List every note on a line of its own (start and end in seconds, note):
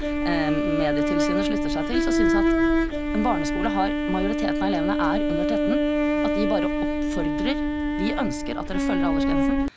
0.00 1.92 D4
1.92 2.89 E4
2.90 8.71 D4
8.71 9.68 C#4